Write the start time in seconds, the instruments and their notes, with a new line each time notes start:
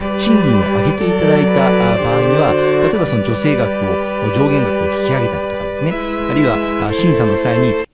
0.00 cello G3, viola G4, violin B4 D5
0.98 cello F#3, violin A4, viola A4
1.47 violin B4
1.95 cello D3, viola G4, violin C5
2.45 viola F#4
2.93 cello G3, viola G4, violin B4
5.90 cello G#3, viola E4, violin E5
6.87 cello A3, violin A4 C5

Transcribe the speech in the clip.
賃金を上げていただいた場合には、例えばその助成額を、上限額を引き上げたりとかですね、あるいは審査の際に